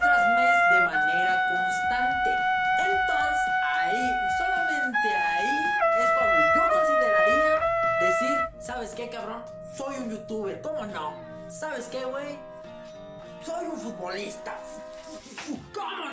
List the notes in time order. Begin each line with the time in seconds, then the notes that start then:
0.00 F5
0.92 F#5
4.93 G#5
5.80 E5
6.69 D#5
7.60 E5
8.49 D#5